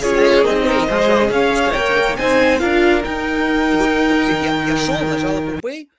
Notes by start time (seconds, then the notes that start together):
0.00 C#4 F4 G#4 C#5
0.44 C4 D#4 D#5
0.67 A#4
0.87 G#3 G#4 C5
1.29 C#4 C#5 F5
1.73 A#3 A#4 G5
2.16 C4 D#4 C5 G#5
2.59 D4 F4 A#4 F5
3.02 D#4 G5
4.30 D#3